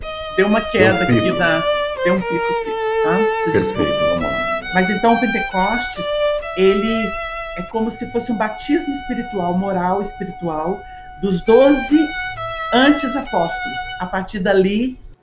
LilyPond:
\new Staff \with { instrumentName = "violin" } { \time 4/4 \tempo 4 = 136 dis''2 f''8 dis''8 d''4~ | d''8 c''8 ais'4 a'2~ | a'8 d''4 e''4 fis''4 g''8~ | g''8 fis''4 d''4 e''4.~ |
e''4. fis''2~ fis''8~ | fis''1~ | fis''2 g''4 fis''4 | e''2 fis''2 | }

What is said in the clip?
deu uma queda deu um aqui, da, deu um pico aqui. Tá? Perfeito, vamos lá. Mas então o Pentecostes, ele é como se fosse um batismo espiritual, moral espiritual, dos doze antes apóstolos. A partir dali,